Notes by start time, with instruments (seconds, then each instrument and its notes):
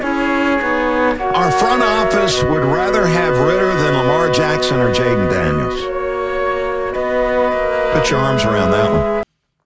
0.00 cello C#4, clarinet E4, oboe G#4, flute C#5
0.59 cello B3, clarinet D#4
1.16 cello A#3, clarinet F#4, oboe C#5, flute F#5
1.77 flute E5
2.30 cello B3, oboe B4, flute D#5
5.79 cello A#3, oboe C#5, flute C#5
6.92 cello B3, oboe B4, flute D#5
7.52 cello A#3
8.09 cello G#3, clarinet G#4, flute E5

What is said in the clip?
Our front office would rather have Ridder than Lamar Jackson or Jayden Daniels. Put your arms around that one.